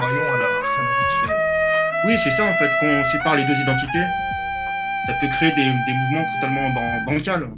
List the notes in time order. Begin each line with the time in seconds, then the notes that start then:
0.00 B4
0.62 C#5
1.27 D#5
1.91 E5
3.20 F#5
3.87 G5